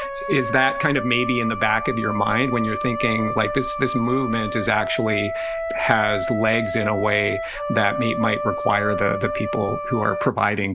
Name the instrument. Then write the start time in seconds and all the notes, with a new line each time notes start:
flute
0.00 C#5
0.95 D5
4.70 E5
7.53 D5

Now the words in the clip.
is that kind of maybe in the back of your mind when you're thinking like this this movement is actually has legs in a way that may, might require the the people who are providing